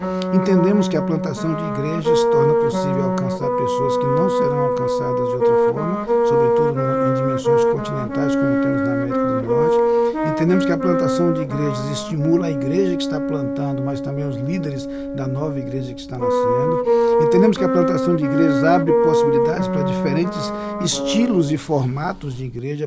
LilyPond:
\new Staff \with { instrumentName = "bassoon" } { \time 4/4 \tempo 4 = 89 fis2 gis4 ais4 | fis4 b2. | ais8 gis8 ais4 c'4 ais8 gis8 | cis'4. c'8 ais4 dis'8 cis'8 |
c'4 gis4 cis'2~ | cis'1 | b4 ais4 c'4 cis'4 | ais4 fis4 gis4 cis4 | }